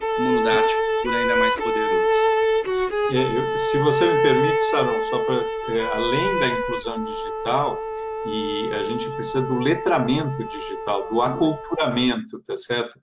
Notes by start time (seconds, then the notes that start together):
0.00 A4
1.05 B4
1.59 A4
2.65 F#4
2.90 G#4
3.14 A4
5.78 B4
6.83 A4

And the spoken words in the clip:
o mundo da arte e cultura ainda mais poderoso. É, eu, se você me permite, Saron, só para é, além da inclusão digital, e a gente precisa do letramento digital, do aculturamento, tá certo?